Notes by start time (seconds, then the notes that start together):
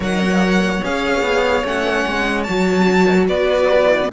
0.00 F#3 A#4 C#5 F#5
0.83 C#4 G#4 F5
1.22 B3
1.63 A3 C#4 F#5
2.06 G#3
2.43 F#3 F#4 A5
3.28 B3 B4 D5